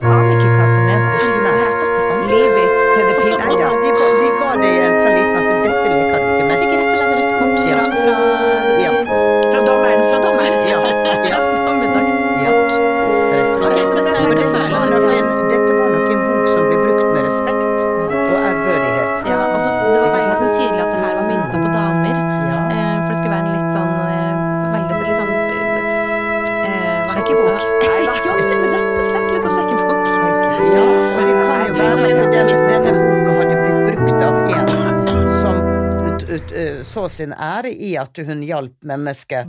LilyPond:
<<
  \new Staff \with { instrumentName = "trumpet" } { \time 4/4 \tempo 4 = 53 cis''2 c''4 cis''4 | dis''4 f''2 g''4 | gis''2 f''2 | dis''1 |
e''4 fis''4 gis''2~ | gis''2 e''2 | cis''2 d''4 b'4~ | b'8 a'8 g'4 fis'8 e'4. | }
  \new Staff \with { instrumentName = "horn" } { \time 4/4 ais'2 c''4 ais'4 | gis'2. ais'4 | c''2 gis'4 ais'4~ | ais'4 gis'2.~ |
gis'4 b'2.~ | b'1 | a'2. g'4 | fis'4. e'8 dis'4 b4 | }
  \new Staff \with { instrumentName = "trombone" } { \time 4/4 f'1 | dis'4 cis'2. | dis'2 cis'2~ | cis'4 c'2. |
cis'4 dis'2 e'4~ | e'1~ | e'2 d'4. e'8 | b2 a8 g4. | }
  \new Staff \with { instrumentName = "tuba" } { \time 4/4 ais,4 ais4 a4 ais4 | c'4 cis'4. c'8 ais4 | gis2 cis'8 c'8 ais8 gis8 | fis8 dis8 gis2. |
cis'4 b8 a8 gis8 fis8 e4~ | e2 gis2 | a4 g4 fis4 g4 | dis4 e4 b,4 e,4 | }
>>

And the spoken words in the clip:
aner ikke hva som er der. Herregud, her har jeg satt i stand? Leave it to the people. Nei da, de, de ga deg en sånn liten at dette leker du ikke med. Jeg fikk rett og slett rødt kort fra, Ja. fra, Ja. eh, Fra dommeren. Fra dommeren. Ja, ja. Dommedagskort. Rett og slett. så det tenker dette var, nok en, dette var nok en bok som ble brukt med respekt og ærbødighet. Ja, og så Det var veldig sånn tydelig at det her var mynta Mm. på damer. Ja. Eh, for det skulle være en litt sånn eh, Veldig litt sånn eh, sjekkebok. Nei da. Ja, det er rett og slett litt sånn sjekkebok. Ja, og det kan jo være at den, denne boka hadde blitt brukt av en som ut, ut, eh, så sin ære i at hun hjalp mennesket.